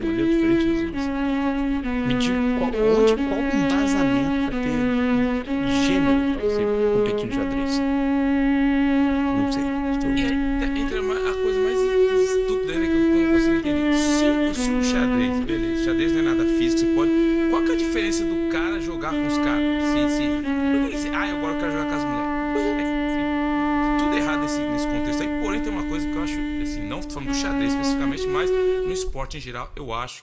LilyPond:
\new Staff \with { instrumentName = "viola" } { \time 4/4 \tempo 4 = 66 e'4 cis'4 b4 a8 cis'8~ | cis'4 b4 cis'4 gis4 | cis'1 | fis'2 e'4 d'4 |
b4 e'2.~ | e'4 d'4. cis'8 d'4~ | d'1~ | d'2 cis'4 fis'4 | }